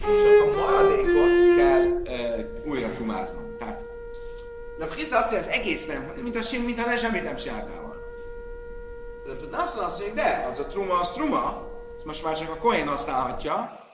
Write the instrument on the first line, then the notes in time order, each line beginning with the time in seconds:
viola
0.03 G#4
0.53 G4
1.04 F4
2.05 A#4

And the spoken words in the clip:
csak a maradékot kell e, újra trumáznom. Tehát de Fritz azt mondja, az egész nem, mint a, mint a semmit nem csináltál De azt mondja, de, az a truma, az truma, azt most már csak a koén használhatja,